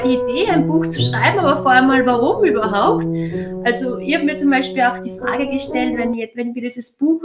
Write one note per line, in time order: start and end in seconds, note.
0.00 0.46 B3
0.47 0.94 E3
0.97 1.40 B2
1.40 1.88 F#3
1.88 2.12 B3
2.12 2.35 A#3
2.35 2.58 G#3
2.62 2.83 F#3
2.83 3.30 E3
3.31 5.20 F#3
5.21 5.44 B3
5.44 5.68 C#4
5.70 5.93 D#4
5.93 6.14 B3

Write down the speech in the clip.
die Idee, ein Buch zu schreiben, aber vor allem mal, warum überhaupt? Also ich habe mir zum Beispiel auch die Frage gestellt, wenn, wenn wir dieses Buch,